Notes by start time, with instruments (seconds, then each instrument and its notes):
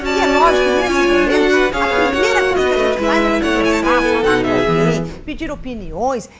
0.00 cello C#4, viola F#4, violin D5 A5
0.43 cello B3, violin G#5
0.86 cello C#4, viola F4, violin C#5
1.07 cello D4
1.27 viola F#4, violin A4 F#5
1.52 violin B4
1.72 cello C#4, viola G#4, violin C#5 F5
1.90 cello B3
2.12 cello A#3, viola F#4, violin F#5
2.55 cello B3, violin B4 D#5
2.74 cello A3
2.98 cello G#3, viola E4, violin E5
3.42 cello A3, violin C#5 F#5
3.64 violin G#5
3.72 violin A5
3.83 cello B3, violin B4 G#5
4.03 violin A4
4.22 cello B2, viola D#4, violin F#5
4.43 violin G#4 E5
4.65 cello E3, viola B3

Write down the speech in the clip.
E é lógico que nesses momentos, a primeira coisa que a gente faz é conversar, falar com alguém, pedir opiniões,